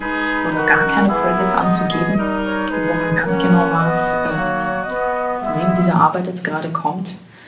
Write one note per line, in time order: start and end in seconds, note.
0.00 0.52 G#3
0.00 0.81 D#4
0.00 0.53 G#4
0.00 0.80 B4
0.53 1.07 D#3
0.53 1.08 F#4
0.80 1.06 C#4
0.80 1.07 A#4
1.06 1.34 E3
1.06 2.14 B3
1.06 1.61 E4
1.06 1.35 G#4
1.36 1.60 F#3
1.36 1.59 A#4
1.59 1.87 G#3
1.59 1.88 D#4
1.59 2.40 D#5
1.90 2.17 B2
1.90 2.17 G#4
2.16 2.70 G3
2.16 3.24 D#4
2.16 2.70 A#4
2.45 2.70 C#5
2.70 3.22 G#3
2.70 3.24 G#4
2.70 3.24 B4
3.22 3.76 A#3
3.22 3.80 C#4
3.22 5.43 F#4
3.22 3.78 C#5
3.78 4.33 B3
3.78 4.30 D#5
4.30 4.87 F#3
4.30 4.86 A#3
4.30 4.83 C#5
4.83 5.92 B3
4.83 5.40 B3
4.83 5.37 D#5
5.40 5.92 G#3
5.40 5.92 E4
5.40 5.92 E5